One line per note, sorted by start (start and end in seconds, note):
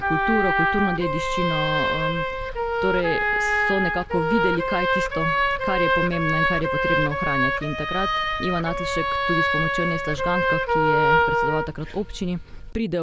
0.00 0.99 G4
0.99 2.51 C5
2.55 3.02 A#4
3.02 4.04 G#4
4.10 4.58 A#4
4.58 5.08 C5
5.10 5.59 C#5
5.59 6.10 C5
6.11 6.62 C#5
6.62 7.10 C5
7.10 7.60 C#5
7.60 8.62 D#5
8.64 10.17 C#5
10.17 10.67 C5
10.67 11.69 A#4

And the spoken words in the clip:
kulturo, kulturno dediščino. Torej so nekako videli, kaj je tisto, kar je pomembno in kar je potrebno ohranjati. In takrat Ivan Atlšek, tudi s pomočjo Nesla Žganka, ki je predsedoval takrat občini, pride